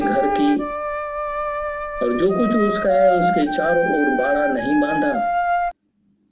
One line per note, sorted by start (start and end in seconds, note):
0.00 0.57 G4
0.57 2.28 D5
2.28 2.85 D#5
2.87 3.44 F5
3.45 4.56 G5
4.56 5.13 G#5
5.13 5.70 F5